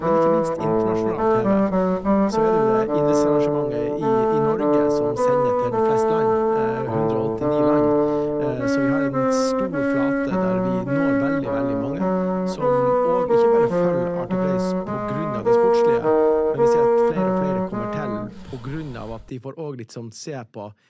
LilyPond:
\new Staff \with { instrumentName = "bassoon" } { \time 4/4 \tempo 4 = 105 e4 a,4 a8 g8 fis8 g8 | a4 d2 a4 | d4 b4 a2 | a,4 d2 cis'4 |
c'4 cis'4 fis4 cis'4 | cis4 fis4 b4~ b16 ais8. | f4 fis4 gis4 ais4 | dis4 ais4 fis4 gis4 | }